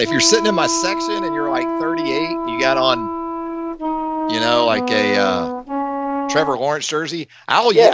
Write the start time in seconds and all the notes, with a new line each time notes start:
0.00 E4
3.76 D#4
4.68 B3
5.63 C#4